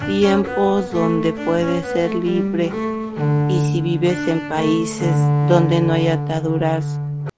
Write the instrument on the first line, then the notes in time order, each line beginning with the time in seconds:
double bass
0.00 D4
0.21 C#4
0.46 B3
0.92 A3
1.37 D4
1.60 C#4
1.82 B3
2.03 A3
2.25 G3
2.72 A3
3.17 D3
4.09 D4
4.55 A3
5.00 D3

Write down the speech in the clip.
tiempos donde puedes ser libre. Y si vives en países donde no hay ataduras,